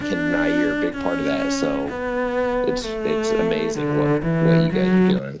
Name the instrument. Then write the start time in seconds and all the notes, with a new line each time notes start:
cello
0.00 D4
0.93 C#4
1.89 B3
2.82 A3
3.75 D3
4.22 E3
4.71 F#3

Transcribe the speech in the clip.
can deny you're a big part of that so it's it's amazing what what you guys are doing